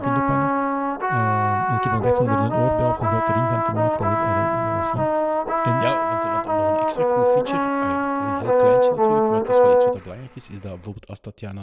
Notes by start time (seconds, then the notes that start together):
0.00 C#4
1.01 F#4
2.02 B3
2.25 C#4
2.49 D#4
3.02 E4
3.75 D#4
4.02 E4
4.96 D#4
5.48 E4
6.46 D#4
6.95 B3
7.45 C#4
8.46 B3
8.95 A3
9.46 B3